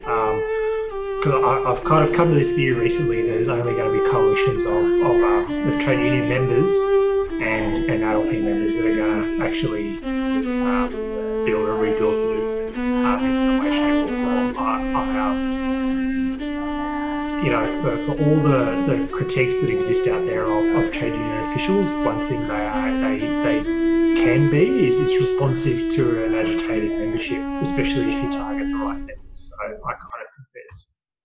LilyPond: \new Staff \with { instrumentName = "viola" } { \time 4/4 \tempo 4 = 66 a'4 g'4 f'2 | g'4 f'4 d'4 g'4 | e'2. c'8 b8 | a2 b8 c'8 d'8 b8 |
c'2 d'2 | cis'4 fis'4. e'8 d'4~ | d'4 c'8 d'8 e'4 fis'4 | e'2 cis'2 | }